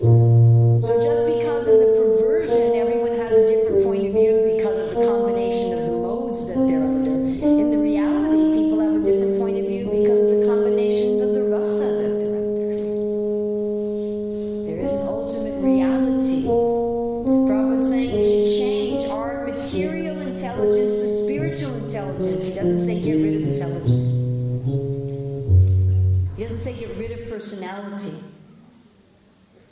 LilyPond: \new Staff \with { instrumentName = "tuba" } { \time 4/4 \tempo 4 = 73 ais,4 ais4 a4 ais4 | a8 g8 a4 ais2 | c'4 d'4 dis'4 g4 | gis1~ |
gis2 cis'4 c'4 | ais4 c'4 gis4 cis'4 | fis4 gis4 cis4 fis8 f8 | dis8 cis8 b,4 cis4 fis,4 | }